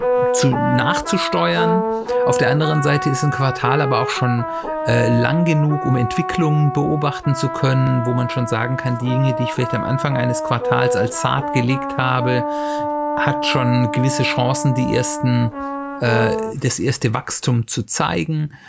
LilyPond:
\new Staff \with { instrumentName = "trombone" } { \time 4/4 \tempo 4 = 116 b4 d'4 e'4 a4 | b4 fis'2 gis'4 | fis'8 e'8 dis'2 fis'4~ | fis'2 e'2~ |
e'4. dis'4 e'4 dis'8~ | dis'8 b4 e'8 d'8 cis'4 d'8~ | d'1~ | d'2 cis'4 a4 | }